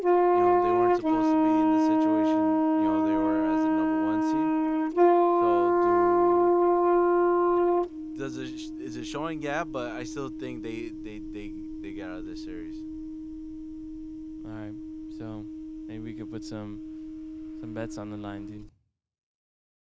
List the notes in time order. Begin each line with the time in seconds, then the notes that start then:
0.00 F4
0.99 D#4
4.92 F4
7.85 D#4